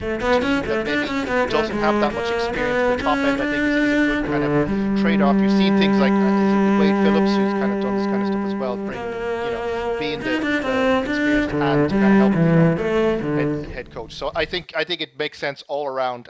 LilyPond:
\new Staff \with { instrumentName = "cello" } { \time 4/4 \tempo 4 = 141 a8 b8 cis'8 a8 d'8 cis'8 b8 a8 | gis4 ais4 b4 cis'4 | d'2 d4 g4~ | g1~ |
g1~ | g4 ais2. | dis'8 d'8 c'4 d'4 d4 | g4 e4 a4 d4 | }